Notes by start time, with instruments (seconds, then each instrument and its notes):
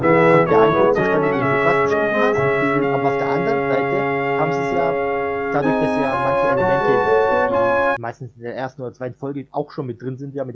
0.00 tuba E3, trombone B3, horn G#4, trumpet E5
0.46 tuba A3, trombone A3, horn E4, trumpet C#5
0.72 tuba G#3, trombone B3
0.93 tuba F#3, trombone C#4, horn A4, trumpet D#5
1.22 trumpet E5
1.32 trumpet F#5
1.41 tuba C#3, horn G#4, trumpet E5
1.89 tuba G#3, trumpet D#5
2.11 trombone C4
2.33 tuba C#3, trombone C#4, trumpet E5
2.81 trumpet F5
4.71 tuba C#4
5.61 tuba C4, trombone D#4, trumpet G#5
6.08 tuba C#4, trombone F4, horn C#5
6.56 tuba F#3, trombone F#4, trumpet A5
6.79 tuba G#3, horn B4
7.04 tuba A3, horn C#5
7.30 tuba B3
7.49 tuba C#4, trombone F4, trumpet G#5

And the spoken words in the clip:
kommt der Eindruck zustande, den du gerade beschrieben hast, mhm. aber auf der anderen Seite haben sie es ja dadurch, dass ja manche Elemente, die meistens in der ersten oder zweiten Folge auch schon mit drin sind, ja mit